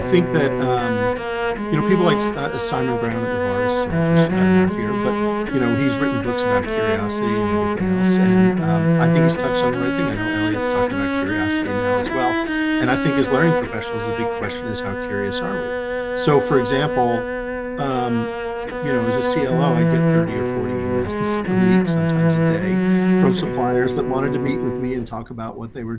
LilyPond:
\new Staff \with { instrumentName = "cello" } { \time 4/4 \tempo 4 = 77 b,4 b8 ais8 gis4 ais4 | b4 e8 fis8 gis4 cis'4 | b8 a8 gis4 fis4 e4 | b8 cis'8 dis'8 b8 cis'8 dis'8 b8 e'8 |
dis'8 cis'8 b8 ais4 b4.~ | b2. ais4 | b4 e4 b,4 gis8 fis8 | e4 fis4 b,2 | }